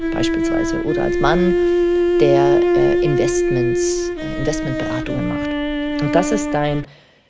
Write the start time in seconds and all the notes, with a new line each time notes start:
0.00 E4
0.87 F4
4.16 D#4
5.06 D4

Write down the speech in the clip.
beispielsweise. Oder als Mann, der äh, Investments, äh, Investmentberatungen macht. Und das ist dein,